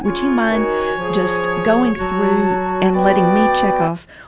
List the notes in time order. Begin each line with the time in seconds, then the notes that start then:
0.00 C#3 F4 C#5 G#5
0.48 D#3 F#4
0.96 F3 G#4
1.95 F#3 F#4 A5
2.92 B3 D5 G5